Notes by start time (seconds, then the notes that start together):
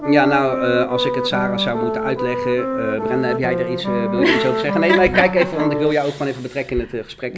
0.00 D4
0.45 C4
0.87 B3
1.30 G3
1.72 A3
2.15 B3
2.55 C4
2.97 A3
3.41 F3
3.82 G3
4.27 A3
4.66 G3
5.11 F#3
5.52 D3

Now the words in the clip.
Ja, nou, eh, als ik het Sarah zou moeten uitleggen. eh, Brenda, heb jij daar iets, eh, wil je iets over zeggen? Nee, maar kijk even, want ik wil jou ook gewoon even betrekken in het gesprek.